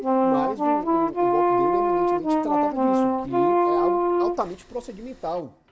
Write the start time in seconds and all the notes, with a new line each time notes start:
0.00 C4
0.56 D4
0.83 E4
1.11 F4
2.20 D#4
2.44 D4
2.72 C4
3.28 F4